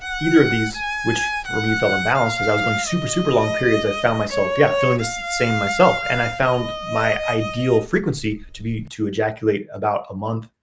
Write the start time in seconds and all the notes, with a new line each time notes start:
0.00 F#5
0.73 G#5
1.44 F#5
2.14 F5
2.85 D#5
4.30 C#5
4.98 F5
6.42 D#5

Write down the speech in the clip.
either of these which for me felt imbalanced as I was going super, super long periods. I found myself, yeah, feeling the same myself. And I found my ideal frequency to be to ejaculate about a month